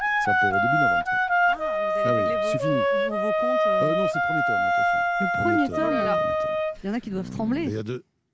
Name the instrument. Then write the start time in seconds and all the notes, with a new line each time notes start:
clarinet
0.00 G#5
0.26 F#5
0.51 F5
1.05 F#5
1.28 F5
1.58 D#5
2.59 C#5
3.10 D#5
4.12 F5
5.71 D#5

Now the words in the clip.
Ça sera pour début novembre, ça. Ah, vous allez Ah oui, régler vos, c'est fini. vos, vos comptes. euh, Euh, non, c'est le premier tome, attention. le premier tome. tome. Oh là là. Premier tome. Il y en a qui doivent Mais Il trembler. y a deux.